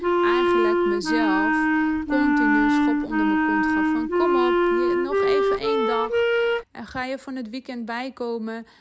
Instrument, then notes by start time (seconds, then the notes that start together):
clarinet
0.00 F4
1.02 D#4
2.06 D4
3.07 D#4
4.08 F4
5.08 G4
5.60 A4
6.09 A#4